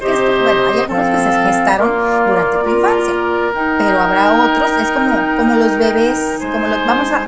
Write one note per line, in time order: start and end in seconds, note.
0.00 0.89 C3
0.00 0.88 G4
0.00 0.88 C5
0.00 0.89 D#5
0.88 1.76 F3
0.88 1.77 C4
0.88 1.76 A4
0.88 1.76 F5
1.76 3.53 A#3
1.76 2.63 A#3
1.76 2.64 F4
1.76 3.52 D5
2.63 3.51 F4
2.63 6.39 A#4
3.53 5.51 D#4
3.53 7.26 D#4
3.53 6.38 G5
5.51 6.40 D#3
6.38 7.26 G#3
6.38 7.26 C5
6.38 7.26 G#5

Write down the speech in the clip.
que estos, bueno, hay algunos que se gestaron durante tu infancia, pero habrá otros, es como, como los bebés, como los, vamos, a,